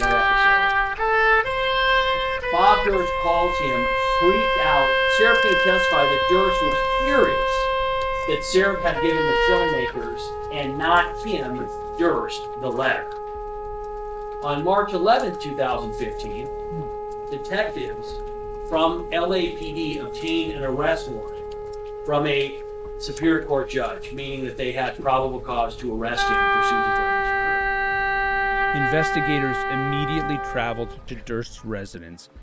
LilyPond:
\new Staff \with { instrumentName = "oboe" } { \time 4/4 \tempo 4 = 62 g'4 a'8 c''4 b'8 c''4~ | c''1~ | c''4~ c''16 ais'4 gis'4.~ gis'16~ | gis'1~ |
gis'1~ | gis'1~ | gis'2. g'4~ | g'1 | }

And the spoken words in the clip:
of that episode, Bob Durst calls him freaked out. Going to testify that Durst was furious that Sareb had given the filmmakers and not him, Durst, the letter. On March 11, 2015, detectives from LAPD obtained an arrest warrant from a Superior Court judge, meaning that they had probable cause to arrest him for Susan Berman's murder. Investigators immediately traveled to Durst's residence